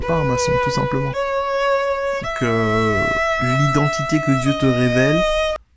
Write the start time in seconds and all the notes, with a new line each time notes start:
0.02 B4
1.13 C#5
2.23 E5
4.45 D#5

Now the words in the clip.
pas un maçon, tout simplement. Donc euh, l'identité que Dieu te révèle,